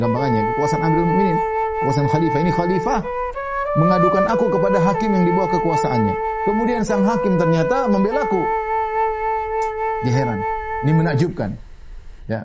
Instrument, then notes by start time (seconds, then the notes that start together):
flute
0.00 B4
0.15 A4
3.01 B4
3.34 C#5
3.65 D5
4.29 B4
4.94 A4
6.87 B4
8.10 A4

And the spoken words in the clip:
gampangannya, kekuasaan Amirul Mukminin, kekuasaan khalifah. Ini khalifah mengadukan aku kepada hakim yang di bawah kekuasaannya. Kemudian sang hakim ternyata membelaku. Dia heran. Ini menakjubkan. Ya,